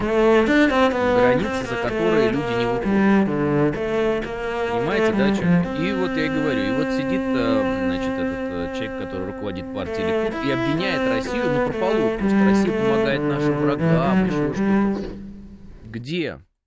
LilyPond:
\new Staff \with { instrumentName = "cello" } { \time 4/4 \tempo 4 = 128 a4 d'8 c'8 b4 c'8 ais8 | a4 ais4 g4 d4 | a4 ais4. a8 g8 f8 | c'1~ |
c'1~ | c'4 a4 e'4 c'4 | b4 a4 g4 a4 | d4. e8 fis8 d8 g4 | }